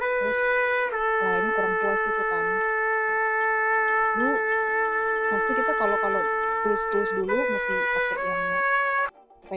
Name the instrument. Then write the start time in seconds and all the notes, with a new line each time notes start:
trumpet
0.00 B4
0.91 A4
7.27 B4
8.16 C#5